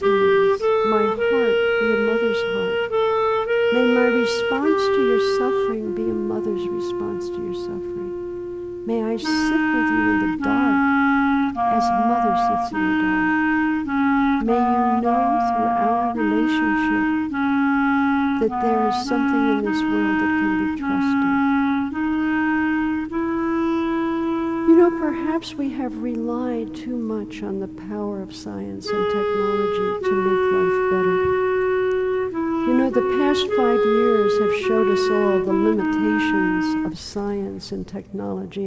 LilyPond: \new Staff \with { instrumentName = "clarinet" } { \time 4/4 \tempo 4 = 52 g'8 a'8 ais'4. a'8 ais'4 | g'4 f'2. | dis'4 cis'4 ais4 dis'4 | cis'8 b8 ais4 dis'4 cis'4 |
b8 cis'8 dis'4 cis'4 dis'4 | e'2 dis'2~ | dis'4 gis'4 fis'2 | e'8 fis'8 gis'4 fis'8. e'16 dis'4 | }